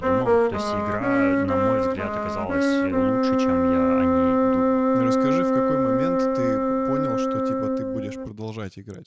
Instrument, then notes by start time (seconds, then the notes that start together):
bassoon
0.01 C4
0.24 A#3
0.52 G#3
1.00 C#4
1.47 C4
1.97 G#3
2.47 C#4
2.90 C4